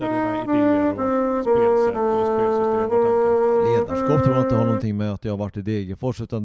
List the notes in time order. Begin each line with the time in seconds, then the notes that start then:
0.00 D#4
0.46 D4
0.96 C4
1.44 A#3
1.93 A3
2.89 A#3
3.88 C4